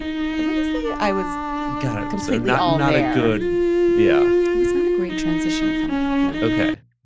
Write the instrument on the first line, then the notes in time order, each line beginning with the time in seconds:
viola
0.00 D#4
0.83 D4
2.55 D#4
3.40 F4
5.08 D#4
5.88 C#4
6.33 D#4